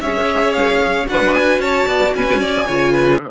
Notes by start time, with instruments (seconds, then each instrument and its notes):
0.00 cello C#4, viola G#4, violin C#5 E5
0.53 violin F5
1.06 cello D4, viola F#4, violin B4 F#5
1.34 violin G#5
1.59 cello C#4, violin C#5 A5
1.86 cello B3, violin D5
2.14 cello C#4, violin B4 G#5
2.40 violin D5
2.66 cello C#3, viola F4, violin C#5
2.92 violin B4